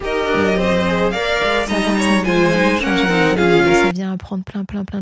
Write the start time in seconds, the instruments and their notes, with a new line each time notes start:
0.00 cello D#4, viola G4, violin A#4 D#5
0.25 cello D4
0.56 cello C4, violin C5
0.87 viola G#4
1.10 cello A#3, viola A#4, violin D5 F5
1.44 cello G#3
1.67 cello G3, viola D#4, violin D#5 A#5
1.97 violin C#5
2.24 cello G#3, viola F4, violin C5 G#5
2.54 viola D#4
2.79 cello A#3, viola C#4, violin A#4 F#5
3.08 cello C4, viola D#4
3.36 cello C#4, viola F4, violin G#4 F5
3.64 violin A#4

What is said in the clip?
euh, savoir que ça vient vraiment changer la donne et ça vient apprendre plein, plein, plein